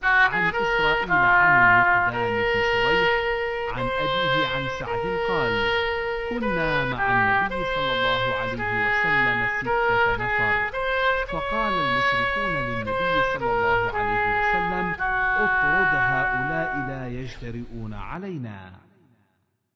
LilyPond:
\new Staff \with { instrumentName = "oboe" } { \time 4/4 \tempo 4 = 112 fis'8 gis'8 ais'4 f'2 | ais'2. c''4~ | c''4 ais'2. | b'4 g'4 c''2 |
gis'2 ais'4 gis'4 | c''4 cis''2. | c''4 ais'4 gis'2 | fis'1 | }